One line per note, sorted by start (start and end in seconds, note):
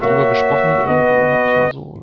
0.00 0.88 A#3
0.00 1.71 F#4
0.00 0.87 C#5
0.00 0.86 E5
0.86 1.71 B3
0.86 1.71 B4
0.86 1.71 D#5